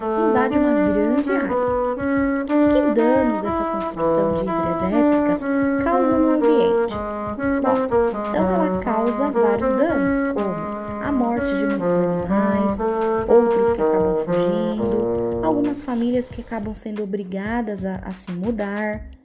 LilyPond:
\new Staff \with { instrumentName = "bassoon" } { \time 4/4 \tempo 4 = 122 a4 d'4. cis'8 b4 | cis'4 d'4 dis'4 e'4 | e4 e'4 d'4 cis'4 | c'4 ais4 gis4 cis'8 c'8 |
ais8 gis8 fis4 gis4 ais8 c'8 | cis'4 gis2 cis'4 | f4 g4 a4 ais4 | dis4 f4 ais,2 | }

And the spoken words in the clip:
invade uma grande área. Que danos essa construção de hidrelétricas causa no ambiente? Bom, então ela causa vários danos, como a morte de muitos animais, outros que acabam fugindo, algumas famílias que acabam sendo obrigadas a, a se mudar,